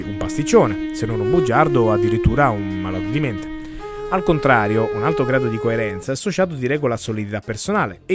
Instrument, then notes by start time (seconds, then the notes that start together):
viola
0.00 D#4
1.11 F#4
1.52 F4
2.28 D#4
3.79 G#4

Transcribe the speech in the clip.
un pasticcione, se non un bugiardo o addirittura un malato di mente. Al contrario, un alto grado di coerenza è associato di regola a solidità personale e